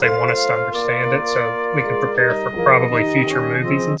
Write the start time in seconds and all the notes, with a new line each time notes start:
0.00 A3 F4 C5 F5
0.71 A#3 A#4 D5
1.83 G#3
2.16 G3 D#4 D#5
2.52 F3 A#3 G#4
2.88 D#3 D#4 G4
3.28 C#4
3.61 F3 C4 G#4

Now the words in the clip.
they want us to understand it, so we can prepare for probably future movies and